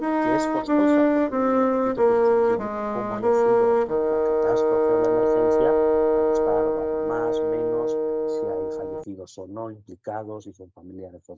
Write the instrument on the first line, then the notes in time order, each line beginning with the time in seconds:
bassoon
0.00 D#4
0.67 D4
1.30 C4
1.96 A#3
2.57 G#3
3.21 A#3
3.87 D#3